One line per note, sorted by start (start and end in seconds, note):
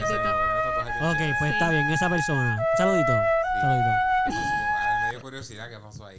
0.00 0.84 D#5
0.86 2.57 G#5
2.57 3.43 E5
3.43 4.29 F#5
4.29 5.11 G#5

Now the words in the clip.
Ese completitas. que Ok, chéveres. pues está bien, esa persona. Un saludito. Sí. Saludito. ¿Qué pasó? Ahora me dio curiosidad qué pasó ahí.